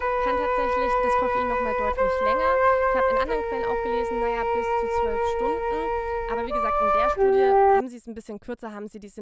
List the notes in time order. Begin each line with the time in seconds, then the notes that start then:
0.00 B4
1.96 C5
3.27 A#4
6.49 D5
7.16 G4